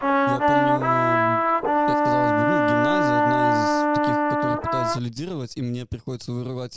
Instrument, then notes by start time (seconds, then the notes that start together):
trombone
0.01 C#4
0.39 D4
0.81 E4
1.65 D4
4.62 E4